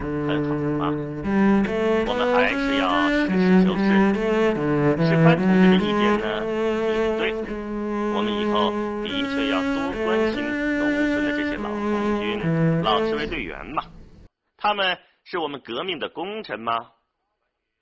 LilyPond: \new Staff \with { instrumentName = "cello" } { \time 4/4 \tempo 4 = 145 d2. g4 | a4 b4 cis'4 d'4 | fis4 g4 a4 d4 | e4 fis4 gis4 a4~ |
a2 gis2~ | gis2 cis'2 | a4 d'2. | gis2 e4 a4 | }